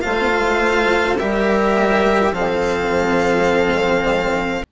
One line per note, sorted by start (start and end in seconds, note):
0.00 1.19 A3
0.00 1.16 F4
0.00 1.18 C5
0.00 1.15 F5
1.18 2.31 G3
1.18 2.33 G4
1.18 2.34 A#4
1.18 2.34 E5
2.31 4.62 F3
2.31 4.64 C4
2.31 4.64 A4
2.31 4.64 F5